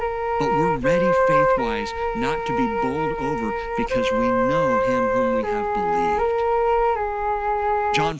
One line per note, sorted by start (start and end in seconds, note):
0.00 0.77 A#4
0.83 1.57 C5
1.57 3.88 A#4
3.89 5.43 C5
5.43 6.18 G#4
6.18 6.95 A#4
6.95 8.10 G#4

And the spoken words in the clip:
but we're ready faith wise not to be bowled over because we know him whom we have believed. John